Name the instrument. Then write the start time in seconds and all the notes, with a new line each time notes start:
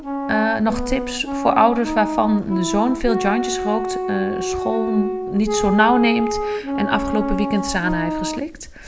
saxophone
0.00 C#4
0.62 B3
1.21 C#4
1.80 D#4
2.43 E4
3.01 F#4
5.41 G#4
6.59 C#4
7.78 D#4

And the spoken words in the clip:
uh, nog tips voor ouders waarvan de zoon veel jointjes rookt, uh, school niet zo nauw neemt en afgelopen weekend Sana heeft geslikt.